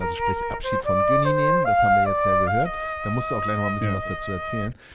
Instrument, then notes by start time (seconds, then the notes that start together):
flute
0.00 A#4
0.63 C5
0.84 D5
1.24 C5
1.64 F5
2.05 D5
2.46 F5
2.65 D#5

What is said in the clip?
Also sprich Abschied von Günni nehmen, das haben wir jetzt ja gehört. Da musst du auch gleich noch mal ein bisschen Ja. was dazu erzählen.